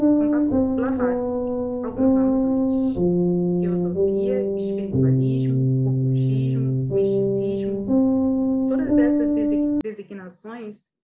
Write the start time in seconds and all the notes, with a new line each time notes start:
0.00 D4
0.51 C4
0.97 B3
1.97 C4
2.96 F3
3.93 G3
4.93 C3
6.89 G3
7.87 C4
8.88 D4